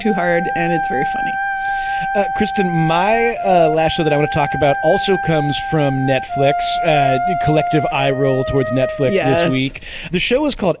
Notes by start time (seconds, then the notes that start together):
0.00 G5
3.34 F5
3.77 G5
6.27 F5
7.94 D#5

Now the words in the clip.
too hard, and it's very funny. Uh, Kristen, my uh, last show that I want to talk about also comes from Netflix. Uh, collective eye roll towards Netflix Yes. this week. The show is called